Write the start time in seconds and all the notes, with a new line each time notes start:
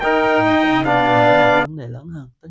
0.00 D#4 A#4 G5
0.44 D#5
0.84 B3 D4 D5 F5